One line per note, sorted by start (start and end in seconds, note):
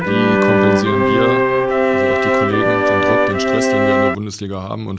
0.00 0.86 G3
0.00 0.86 D4
0.00 4.15 G4
0.00 0.82 B4
0.85 1.69 C3
0.85 2.50 C4
0.85 1.67 C5
1.69 2.49 C4
1.69 2.51 E5
2.49 3.30 B3
2.49 3.33 D4
2.49 3.33 D5
3.30 4.13 C4
3.30 4.15 C4
3.30 4.15 E5